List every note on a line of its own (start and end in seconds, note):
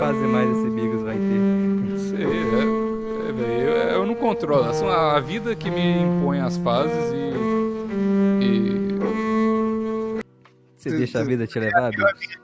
0.00 1.12 A3
1.12 2.25 G3
2.28 3.40 A3
3.40 4.52 A#3
4.52 5.64 D#3
5.64 6.76 F3
6.76 7.33 A#3
7.35 7.89 A3
7.89 9.02 G3
9.06 10.19 A3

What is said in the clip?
fase mais esse Bigos vai ter? Não sei, é, é velho, eu, eu, não controlo. São a, a vida que me impõe as fases e... e você deixa a vida te levar, Bigos?